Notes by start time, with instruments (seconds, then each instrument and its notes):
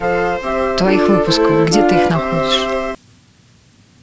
0.00 bassoon F3, viola A4 C5, flute F5
0.41 bassoon C4, viola G4, flute E5
0.83 bassoon D4, viola F4 A4, flute D5
1.25 bassoon A3, viola E4, flute C5
1.69 bassoon D4, viola F4, flute F5
1.90 viola B4
2.11 bassoon C4, viola G4 C5, flute E5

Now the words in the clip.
твоих выпусков, где ты их находишь?